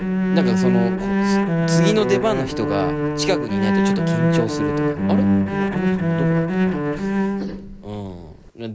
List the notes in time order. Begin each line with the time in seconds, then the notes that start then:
0.00 F#3
0.98 G3
1.47 E3
1.96 B2
2.23 C3
2.49 D3
3.48 G3
3.97 E3
4.47 D3
4.98 G2
5.47 G3
5.74 F#3
6.00 E3
6.48 F#3
6.72 D3
6.97 G3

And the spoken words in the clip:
なんかその、次の出番の人が近くにいないとちょっと緊張するとか、あれ？いなあの人いないどこだ？とか、うん。